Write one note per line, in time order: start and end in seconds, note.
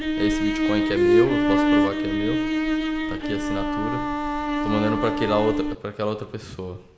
0.00 0.95 D#4
0.95 1.27 F4
1.27 1.90 D4
1.90 3.18 D#4
3.22 5.75 D4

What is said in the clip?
esse bitcoin que é meu, eu posso provar que é meu. Tá aqui a assinatura. Tô mandando para aquela outra para aquela outra pessoa.